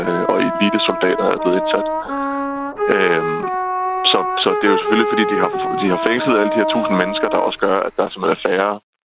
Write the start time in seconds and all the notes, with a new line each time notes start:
0.00 E4
1.36 D#4
2.06 C#4
2.77 G#4
3.42 F#4
4.46 G#4
4.64 A4
4.84 G#4
5.52 F#4
5.86 E4
6.17 D#4